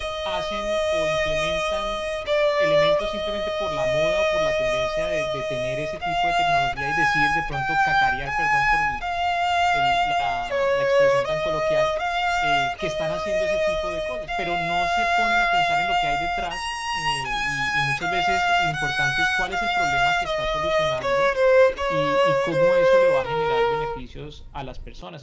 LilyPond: \new Staff \with { instrumentName = "violin" } { \time 4/4 \tempo 4 = 80 dis''2. d''4 | dis''1 | f''4 gis''4 g''4 gis''4 | f''2 cis''4 dis''4 |
f''4 dis''2 f''4~ | f''2 ais''4 gis''4 | f''4 fis''4 f''4 dis''4 | cis''8 c''8 cis''4 c''4 ais'4 | }